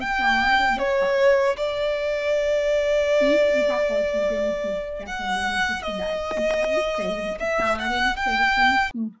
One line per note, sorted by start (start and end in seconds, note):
0.00 0.78 G5
0.78 1.56 C#5
1.56 5.05 D5
5.05 5.82 F#5
5.82 7.38 D#5
7.39 7.78 E5
7.78 8.16 F#5
8.16 8.91 G5